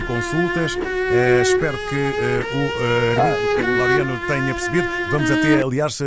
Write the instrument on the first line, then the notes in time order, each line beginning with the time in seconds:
cello
0.00 F4
0.84 F#4
1.59 G#4
2.41 A#4
3.19 G#4
3.62 F#4
4.00 F4
5.19 D#4